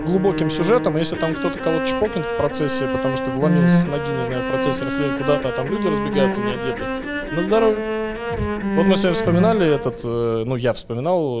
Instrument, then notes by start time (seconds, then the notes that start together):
cello
0.00 D#3
1.16 D#4
1.33 C#4
1.59 C4
2.05 A#3
2.49 C4
3.40 F3
3.86 A#3
4.33 C4
4.78 C#4
5.20 C4
5.43 A#3
5.68 G#3
6.12 G3
6.35 G#3
6.54 A#3
6.79 C4
7.04 D4
7.27 D#4
7.51 C4
7.72 A3
8.15 A#3
8.37 G#3
8.61 G3
9.06 A3
9.29 F3
9.53 A#3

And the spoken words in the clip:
глубоким сюжетом, и если там кто-то кого-то чпокнет в процессе, потому что вломился с ноги, не знаю, в процессе расследования куда-то, а там люди разбегаются не одеты, на здоровье. Вот мы сегодня вспоминали этот, э, ну, я вспоминал